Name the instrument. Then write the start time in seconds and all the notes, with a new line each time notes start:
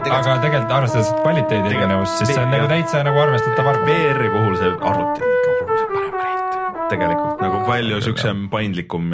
trombone
0.00 E4
0.87 D#4
1.73 E4
3.04 A4
4.79 D4
5.19 B4
5.67 A4
5.89 G4
6.11 F#4
6.74 E4
6.95 D4
7.38 F#4